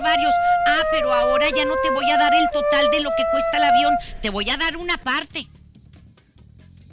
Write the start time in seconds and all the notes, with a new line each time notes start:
0.00 F5
0.75 D#5
0.99 D5
1.51 C5
2.00 F5
2.51 D5
3.04 E5
3.52 F5